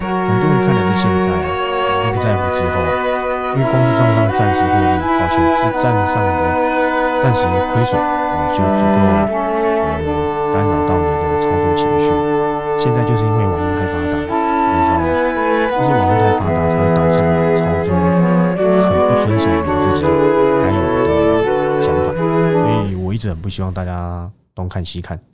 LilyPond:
<<
  \new Staff \with { instrumentName = "flute" } { \time 4/4 \tempo 4 = 84 cis''2. dis''4~ | dis''4 e''4 fis''4 gis''4 | fis''1 | e''2 fis''2~ |
fis''1 | a''4 gis''4 fis''4 e''4~ | e''4 cis''4 d''4 cis''4 | b'4 cis''8 d''8 b'2 | }
  \new Staff \with { instrumentName = "violin" } { \time 4/4 ais'2 cis''4 b'4~ | b'4 ais'4 b'2~ | b'1~ | b'4 a'2.~ |
a'1~ | a'4 b'4. a'8 gis'4~ | gis'2 fis'4 e'8 fis'8 | gis'4 a'2 gis'4 | }
  \new Staff \with { instrumentName = "saxophone" } { \time 4/4 fis'1~ | fis'4 e'4 fis'4 e'4 | dis'2. d'4~ | d'4 cis'4 d'2~ |
d'1 | e'2 dis'4 b4~ | b4 cis'8 b8 a8 b8 cis'8 d'8 | e'2 fis'4 e'8 d'8 | }
  \new Staff \with { instrumentName = "cello" } { \time 4/4 fis2 ais4 b4~ | b4 cis'4 dis'4 e'4 | b1 | g4 a4 d2~ |
d2. d'4 | cis'4 b8 a8 b4 e4~ | e4 f4 fis8 gis8 a8 d8~ | d8 cis8 b,8 a,8 d4 e4 | }
>>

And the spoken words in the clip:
很多人看的是现在啊，你们不在乎之后啊，因为光是账上暂时获利，抱歉是账上的暂时亏损哦，就足够这个干扰到你的操作情绪。现在就是因为网络太发达，你们知道吗？就是网络太发达，才会导致你们的操作很不遵守你们自己该有的想法，所以我一直很不希望大家东看西看。